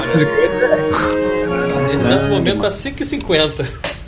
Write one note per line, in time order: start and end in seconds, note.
0.00 0.24 A#3
0.00 0.49 F4
0.00 1.01 A#4
0.00 0.98 C#5
0.24 0.49 G#3
0.50 0.74 F#3
0.50 1.48 D#4
0.76 0.98 D#3
0.98 1.22 G#3
0.98 2.47 G#4
0.98 1.46 C5
1.22 1.45 F#3
1.45 1.70 F3
1.45 2.46 C#4
1.45 1.95 C#5
1.71 1.95 C#3
1.96 2.44 G#2
1.96 2.47 D#5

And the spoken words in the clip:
cartão de crédito é Nesse exato momento tá 5,50.